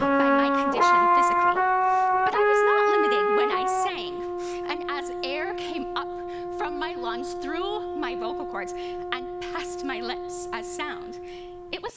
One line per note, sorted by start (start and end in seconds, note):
0.00 0.76 C#4
0.79 1.55 F4
1.55 2.33 F#4
2.34 3.51 G#4
3.51 3.90 F#4
3.90 11.88 F4